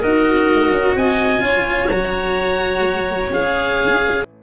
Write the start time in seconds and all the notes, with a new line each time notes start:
0.00 D#4 F#4 A#4 D#5
0.70 C#4
0.95 C4 D#5 G#5
1.39 C#4 F4 C#5
1.90 F#3 F#4 A#5
3.29 C#4 G#4 F5